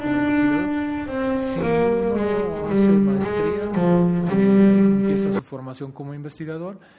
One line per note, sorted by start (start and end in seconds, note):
0.00 1.06 D4
1.06 1.60 C4
1.62 2.15 A#3
2.15 2.69 G#3
2.69 3.22 G3
3.23 3.75 G#3
3.75 4.28 F3
4.29 5.36 G3